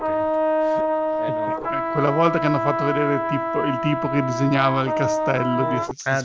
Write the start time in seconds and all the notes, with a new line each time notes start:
0.00 D#4
1.65 E4
4.86 D#4
5.35 E4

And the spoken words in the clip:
tempo. Eh no. Eh, quella volta che hanno fatto vedere il tipo, il tipo che disegnava il castello mm. di Assassin's